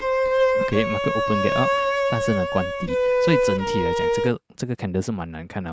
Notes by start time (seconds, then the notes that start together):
0.00 C5
0.72 C#5
2.87 B4
3.58 A#4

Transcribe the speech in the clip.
OK，market open gap up，但是呢关低，所以整体来讲，这个这个 candle 是蛮难看的。